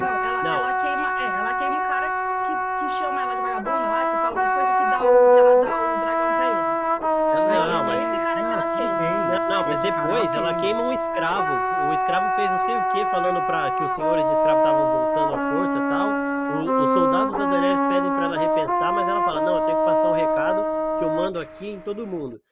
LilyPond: \new Staff \with { instrumentName = "trombone" } { \time 4/4 \tempo 4 = 90 fis'1~ | fis'4. e'4 fis'4 b8~ | b8 e'2 dis'4 e'8~ | e'1~ |
e'4 fis'2.~ | fis'4 dis'2 cis'4~ | cis'4 c'4 cis'4. dis'8 | f'4 dis'2. | }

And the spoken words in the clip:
não, ela, Não. ela queima, é, ela queima o cara que, que, que chama ela de vagabunda lá, que fala um monte de coisa, que dá o que ela dá o dragão pra ele. Ela- Mas não, é mas esse cara que não, ela tudo queima. bem. Não, não, mas depois ela queima um escravo. O escravo fez não sei o que, falando para que os senhores de escravo estavam voltando à força e tal. O- os soldados da Daenerys pedem para ela repensar, mas ela fala: Não, eu tenho que passar um recado que eu mando aqui em todo mundo.